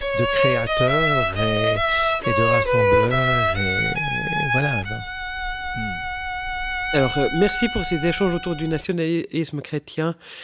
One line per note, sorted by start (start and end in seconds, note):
0.01 0.66 C#5
0.66 0.88 D#5
0.88 1.32 E5
1.35 1.76 D#5
1.76 2.20 E5
2.23 2.65 C#5
2.65 3.09 B4
3.11 3.55 E5
3.55 3.95 F#5
3.95 4.83 G#5
4.84 8.81 F#5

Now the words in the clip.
créateur et, et de rassembleur et, voilà. Hmm. Alors, euh, merci pour ces échanges autour du nationalisme chrétien.